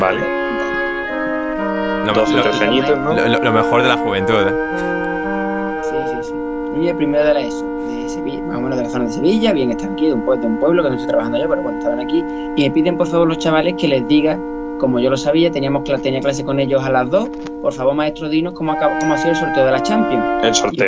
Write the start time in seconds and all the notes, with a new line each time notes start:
0.00 C#3 F4 G#4 C#5
1.05 C4 D#4 D#5
1.56 G3 A#4
2.08 G#3 C5 F5
3.11 A#3 D4 A#4
4.17 D#3 D#4 G5
4.70 F3
5.22 G3
5.73 D#3
6.22 A#3 D4 F5
18.63 D#4 G5
19.68 D4 F4 F5